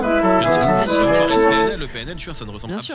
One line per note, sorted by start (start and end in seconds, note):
0.00 0.21 G#3
0.00 0.45 E4
0.00 0.22 B4
0.00 0.87 E5
0.22 0.43 F#3
0.22 0.43 A4
0.43 0.64 E3
0.43 0.86 B3
0.43 0.64 G#4
0.66 0.86 F#3
0.66 0.86 A4
0.86 1.07 G#3
0.86 1.70 E4
0.86 1.06 B4
0.86 1.27 D5
1.06 1.28 E3
1.06 1.27 G#4
1.27 1.71 A3
1.27 1.71 A4
1.27 1.70 C#5